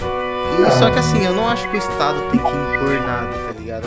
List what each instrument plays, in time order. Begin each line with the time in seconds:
0.00 tuba B3, saxophone F#4, oboe B4, flute D5
1.18 tuba F#3, flute C#5
1.76 oboe A#4
2.35 tuba B3, oboe B4, flute D5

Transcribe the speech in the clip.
E só que assim, eu não acho que o Estado tem que impor nada, tá ligado?